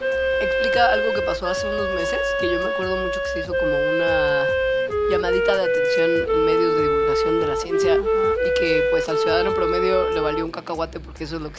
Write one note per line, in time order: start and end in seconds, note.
0.01 1.40 C5
1.41 3.49 C#5
3.49 4.88 C5
4.88 5.23 G#4
5.23 5.58 A#4
5.60 6.26 B4
6.26 7.66 A4
7.68 8.02 G4
8.02 8.36 A4
8.36 9.06 B4
9.07 10.47 A4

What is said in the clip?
explica algo que pasó hace unos meses, que yo me acuerdo mucho que se hizo como una llamadita de atención en medios de divulgación de la ciencia Ajá. y que pues al ciudadano promedio le valió un cacahuate porque eso es lo que